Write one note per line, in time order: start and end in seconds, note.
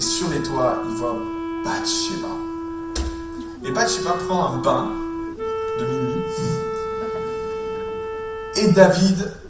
0.00 3.58 E4
3.61 4.47 F#4
4.47 5.35 E4
5.35 8.93 A4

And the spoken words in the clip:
sur les toits, il voit Bathsheba. Et Bathsheba prend un bain de minuit. Et David,